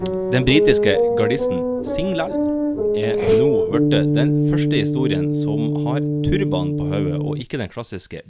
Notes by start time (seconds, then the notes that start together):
0.00 F#3
0.47 G#3
0.93 A#3
1.38 B3
1.86 C#4
2.30 D4
2.77 G#3
3.23 A3
3.70 D3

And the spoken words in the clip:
Den britiske gardisten Singlal er nå blitt den første historien som har turban på hodet, og ikke den klassiske